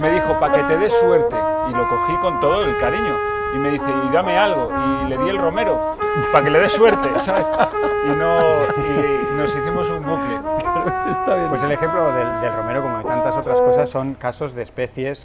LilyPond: \new Staff \with { instrumentName = "trombone" } { \time 4/4 \tempo 4 = 138 dis'4 cis'4 ais4 dis'4 | f'2 gis'2~ | gis'8. cis'4 dis'4 cis'4 c'16~ | c'16 cis'8 dis'4 gis'2 cis'16~ |
cis'8. dis'4 gis'2~ gis'16~ | gis'2. cis'4 | dis'8 f'8 fis'2 e'4~ | e'2 dis'4 b4 | }